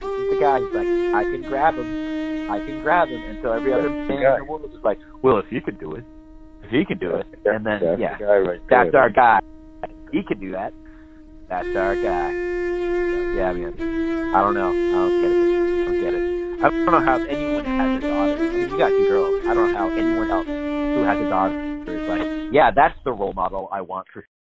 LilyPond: \new Staff \with { instrumentName = "viola" } { \time 4/4 \tempo 4 = 85 g'4 f'4 dis'2~ | dis'4 d'4 dis'2~ | dis'1~ | dis'1~ |
dis'8 f'2. e'8~ | e'8 f'2. e'8~ | e'8 d'8 c'8 d'8 e'16 f'16 g'4 f'8 | e'4 d'2 dis'4 | }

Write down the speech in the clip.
This is the guy who's like, I can grab him. I can grab him. And so every other That's the man guy. in the world is like, well, if he can do it, if he can do it, and then that's yeah, the right that's our guy. He could do that. That's our guy. So yeah, man. I don't know. I don't get it. I don't get it. I don't know how if anyone has a daughter. I mean, you got two girls. I don't know how anyone else who has a daughter is like, yeah, that's the role model I want for